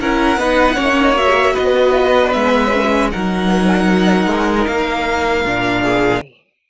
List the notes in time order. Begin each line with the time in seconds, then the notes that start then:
0.00 C#4 E4 A#4 F#5
0.37 B3 D#4 B4
0.75 A#3 C#4 C#5
1.15 F#4 E5
1.53 B3 B4 D#5
2.32 G#3 B3 E5
2.73 C#4
3.11 F#3 D#4 A#4 F#5
4.27 G#3
4.67 A#3 F5
5.44 A#2 D4
5.82 G#4